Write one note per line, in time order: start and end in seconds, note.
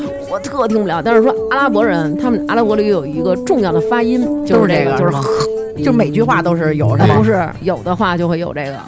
0.00 1.04 C#4
1.07 1.58 A3
1.58 2.63 D4
2.63 3.15 C#4
3.15 3.67 B3
3.68 4.20 A3
4.21 4.71 D4
4.71 5.22 G#3
5.22 5.74 A3
5.75 6.27 D3
6.27 6.79 E3
6.80 7.32 A2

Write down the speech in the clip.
我特听不了。但是说阿拉伯人，他们阿拉伯里有一个重要的发音，就是这个就是这个吗？就每句话都是有是啊，吧不？是有的话就会有这个。